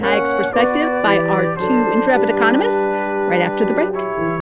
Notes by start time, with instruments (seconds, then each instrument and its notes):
0.00 tuba A#3, trombone C#4, horn C#5, trumpet F#5
0.51 tuba B3, trombone F#4, horn B4, trumpet D5
1.03 tuba E3, trombone G4
1.56 tuba F#3, trombone D4, horn A4, trumpet C5
2.10 tuba G3, horn G4, trumpet B4
3.62 tuba F#3
3.93 trombone E4, trumpet C#5
4.17 tuba E3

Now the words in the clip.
Hayek's perspective by our two intrepid economists right after the break.